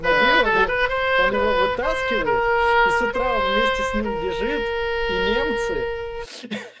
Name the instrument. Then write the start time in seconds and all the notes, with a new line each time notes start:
oboe
0.03 B4
0.44 A4
0.68 B4
0.88 C5
1.32 B4
1.82 C5
2.25 A#4
3.13 C5
4.04 A#4